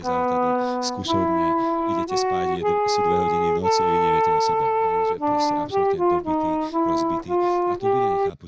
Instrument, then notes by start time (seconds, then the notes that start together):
saxophone
0.01 B3
1.05 E4
2.06 F#4
2.60 G#4
3.61 A4
5.17 D4
5.69 G4
5.95 F4
6.22 D#4
6.70 E4
7.25 F4
7.78 G4